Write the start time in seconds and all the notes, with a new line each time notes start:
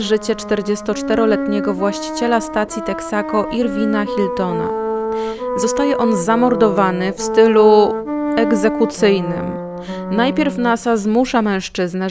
0.00 G#3
0.88 C#4
1.76 D#4
2.69 E4
3.13 D#4
3.59 C#4
4.03 B3
4.46 A3
5.36 B3
6.24 E3
7.17 A3
8.04 D4
8.96 F3
9.85 F#3